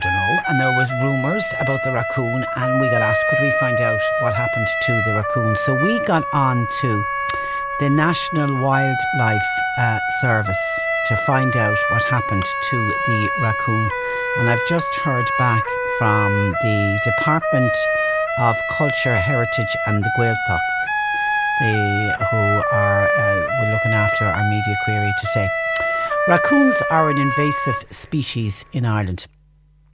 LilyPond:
\new Staff \with { instrumentName = "trumpet" } { \time 4/4 \tempo 4 = 69 gis''8 fis''8 e''2 dis''4~ | dis''4 e''4 d''4 cis''4~ | cis''2 fis''2 | e''4 d''4 cis''2 |
b'4 cis''4 b'4 e''4 | dis''4 e''2 fis''4 | gis''4 fis''8 e''8 d''4 e''4 | fis''4 e''4 d''4 cis''4 | }